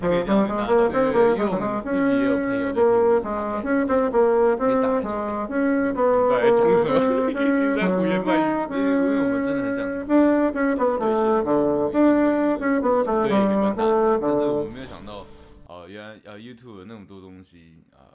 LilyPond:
\new Staff \with { instrumentName = "bassoon" } { \time 4/4 \tempo 4 = 131 f8 g8 gis8 ais8 c'8 ais8 gis16 fis16 gis8 | cis'2 ais4 gis4 | cis'8 c'8 ais4 c'4 gis4 | cis'4 b4 ais4 c'4 |
cis'4 fis4 dis'4 cis'4~ | cis'2 d'4 cis'8 b8 | a4 d4 d'4. cis'8 | b8 a8 g4 a4 d4 | }